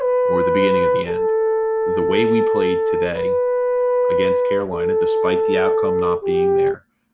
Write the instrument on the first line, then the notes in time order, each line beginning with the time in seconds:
horn
0.00 B4
1.06 A4
3.14 B4
4.69 A4
6.22 G4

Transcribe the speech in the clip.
or the beginning of the end. The way we played today against Carolina, despite the outcome not being there,